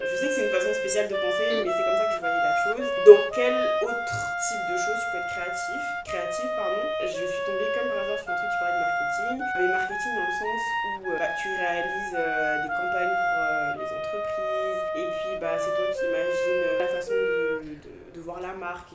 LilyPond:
\new Staff \with { instrumentName = "clarinet" } { \time 4/4 \tempo 4 = 109 c''2 d''4 e''4 | f''4 cis''4 dis''4 f''4~ | f''2. dis''4~ | dis''4 cis''2 f''4~ |
f''4 fis''4 gis''4 ais''4 | gis''2 fis''4 f''4~ | f''4 dis''2. | d''4 c''2 ais'4 | }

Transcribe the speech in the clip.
Je sais que c'est une façon spéciale de penser, Mm. mais c'est comme ça que je voyais la chose. Dans quel autre type de choses tu peux être créatif? Créative, pardon. Je suis tombée comme par hasard sur un truc qui parlait de marketing. Mais marketing dans le sens où euh, bah, tu réalises euh, des campagnes pour euh, les entreprises, et puis bah, c'est toi qui imagines la façon de, de- de voir la marque.